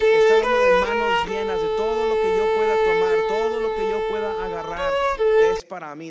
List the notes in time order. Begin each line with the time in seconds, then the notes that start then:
0.00 A4
0.42 B4
0.84 A#4
1.27 A4
4.77 C#5
5.17 A4